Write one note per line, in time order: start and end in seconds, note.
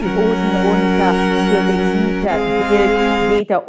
0.00 2.28 F#3
0.00 2.27 C#4
0.00 2.26 A#4
0.00 2.27 F#5
2.27 3.41 G#3
2.27 3.40 C4
2.27 3.41 G#4
2.27 3.40 F5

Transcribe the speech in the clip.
die Hosen runter, für den Mieter gilt, jeder